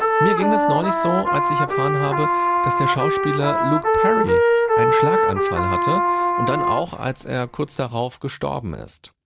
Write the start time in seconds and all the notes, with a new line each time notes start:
0.00 A4
0.41 D4
0.83 E4
1.25 F4
1.69 G4
2.12 F4
2.98 G4
3.42 E4
3.84 A4
4.27 A#4
4.68 A4
5.35 G4
5.56 F4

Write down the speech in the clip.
Mir ging es neulich so, als ich erfahren habe, dass der Schauspieler Luke Perry einen Schlaganfall hatte und dann auch, als er kurz darauf gestorben ist.